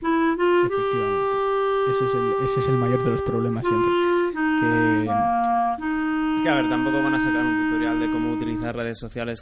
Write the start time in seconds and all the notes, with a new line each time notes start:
0.02 E4
0.36 F4
0.69 G4
3.61 F4
4.32 D#4
5.05 A#3
5.78 D#4